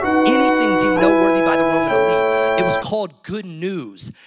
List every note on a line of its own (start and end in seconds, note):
0.00 0.97 D#4
0.00 0.94 F#4
0.00 1.87 B4
0.00 0.97 F#5
0.97 1.88 E4
0.97 2.83 E4
0.97 1.88 G#5
1.87 2.82 A3
1.87 2.81 C#5
1.87 2.82 G5